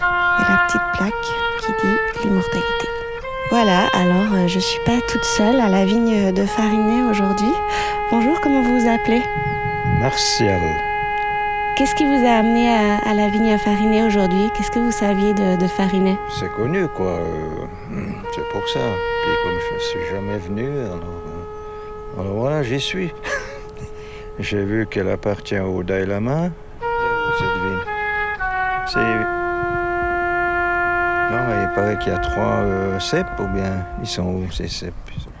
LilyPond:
\new Staff \with { instrumentName = "oboe" } { \time 4/4 \tempo 4 = 56 f'4 ais'8 a'8 ais'4 c''4 | ais'2 gis'2~ | gis'1~ | gis'1~ |
gis'4 ais'2 gis'4~ | gis'1~ | gis'4 ais'4 gis'8 fis'8 f'4~ | f'1 | }